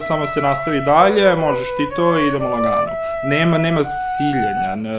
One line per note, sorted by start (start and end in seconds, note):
0.00 0.95 E5
0.97 1.90 B4
1.90 2.37 C#5
2.39 2.86 D5
2.86 3.81 E5
3.82 4.75 F#5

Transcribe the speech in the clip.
samo se nastavi dalje, možeš ti to i idemo lagano. Nema, nema siljenja,